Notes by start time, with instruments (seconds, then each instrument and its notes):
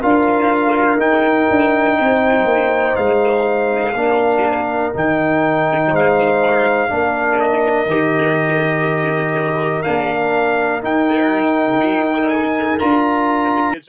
0.00 tuba D4, trombone F4, horn A#4, trumpet F5
0.97 tuba D#4, trombone D#4, trumpet G5
1.50 tuba D4
2.00 tuba C4, horn C5
2.44 tuba A#3
2.95 tuba G#3, trumpet F5
3.94 tuba A#3, trombone D4, horn A#4
4.93 tuba D#3, trombone D#4, trumpet G5
5.90 tuba G#3, horn C5, trumpet F5
6.88 tuba A#3, trombone D4, horn A#4
7.40 trumpet D#5
7.86 tuba D#3, trombone G4
9.82 tuba A#3, trombone D4, trumpet F5
10.81 trombone D#4, tuba D#4, trumpet G5
12.28 trumpet G#5
12.79 tuba D4, trombone F4, trumpet A#5